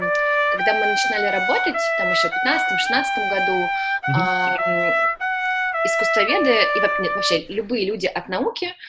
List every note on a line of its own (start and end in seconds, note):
0.00 0.57 D5
0.58 1.14 G5
1.14 1.71 F#5
1.73 2.30 E5
2.31 2.85 F#5
2.85 3.99 G5
4.02 4.57 F#5
4.57 5.15 E5
5.19 5.73 F#5
5.73 6.28 E5
6.28 7.42 D5